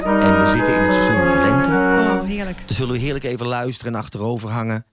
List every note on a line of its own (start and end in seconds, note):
0.00 0.57 G3
0.00 1.15 D#4
0.00 0.57 A#4
0.00 0.56 D#5
0.57 0.84 G#3
0.57 1.68 G#4
0.57 1.12 B4
0.86 1.14 F#3
1.12 1.69 F3
1.12 2.26 C#4
1.12 1.67 C#5
1.68 2.27 F#3
1.68 2.25 F#4
1.68 2.23 A#4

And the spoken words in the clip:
En we zitten in het seizoen lente. Oh, heerlijk. Dus zullen we heerlijk even luisteren en achterover hangen.